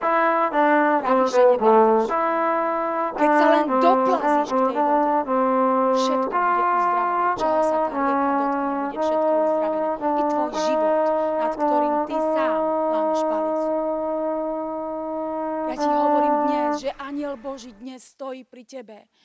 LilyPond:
\new Staff \with { instrumentName = "trombone" } { \time 4/4 \tempo 4 = 114 e'4 d'4 c'8 b8 a4 | e'2 d'4 c'4 | d'8 c'8 d'4 c'2 | f'2 dis'4 cis'4~ |
cis'4 dis'2 d'4 | dis'2 d'4 dis'4~ | dis'1~ | dis'2 d'2 | }